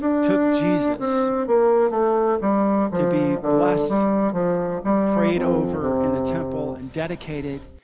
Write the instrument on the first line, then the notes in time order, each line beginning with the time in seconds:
bassoon
0.00 D4
0.99 C4
1.46 A#3
1.90 A3
2.41 G3
2.91 F3
3.42 D3
3.88 G3
4.32 F3
4.84 G3
5.34 F2
5.80 C3